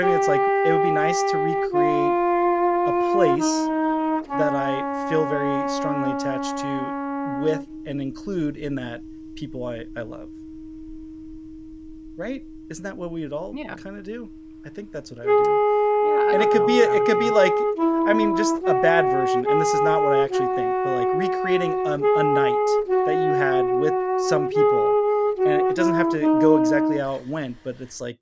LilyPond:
\new Staff \with { instrumentName = "saxophone" } { \time 4/4 \tempo 4 = 71 g'2 f'2 | dis'4 cis'2.~ | cis'4 dis'2.~ | dis'1~ |
dis'2 gis'2~ | gis'4 e'4 fis'4 gis'4 | fis'2 gis'4 fis'4~ | fis'4 gis'4 fis'8 e'8 dis'4 | }